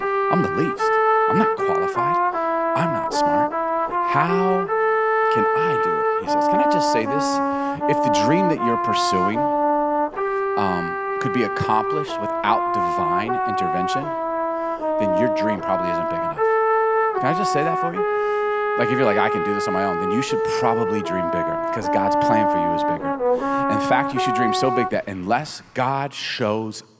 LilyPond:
\new Staff \with { instrumentName = "trombone" } { \time 4/4 \tempo 4 = 77 g'4 a'4 g'8 f'8 e'4 | d'8 e'8 f'8 g'8 a'2 | d'4 cis'4 d'4 f'4 | d'4 g'2~ g'8 e'8 |
f'4 fis'4 e'4 dis'4 | e'4 a'4 fis'4 gis'4~ | gis'2 a'4 e'4 | d'4. cis'16 b16 cis'4 fis'4 | }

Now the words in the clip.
I'm the least. I'm not qualified. I'm not smart. How can I do it? He says. Can I just say this? If the dream that you're pursuing um, could be accomplished without divine intervention, then your dream probably isn't big enough. Can I just say that for you? Like if you're like, I can do this on my own, then you should probably dream bigger because God's plan for you is bigger. In fact, you should dream so big that unless God shows